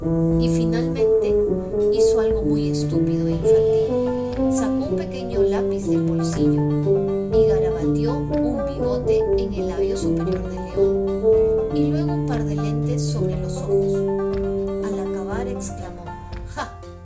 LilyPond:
\new Staff \with { instrumentName = "tuba" } { \time 4/4 \tempo 4 = 123 e2 a8 gis8 fis8 gis8 | a4 d4 e4 a4 | b4 c'4 fis4 g4 | e4 d4 g4 a4 |
d4 d'8 cis'8 b8 a8 g8 fis8 | g8 e8 fis4 g4 a4 | d2. fis4 | g1 | }